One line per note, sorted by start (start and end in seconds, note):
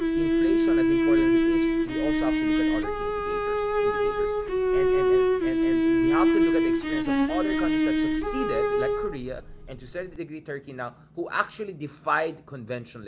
0.00 1.87 E4
1.88 2.82 D#4
2.82 4.46 G#4
4.48 5.40 F#4
5.40 6.81 E4
6.83 7.05 D#4
7.05 7.28 C#4
7.28 8.22 D#4
8.22 9.15 G#4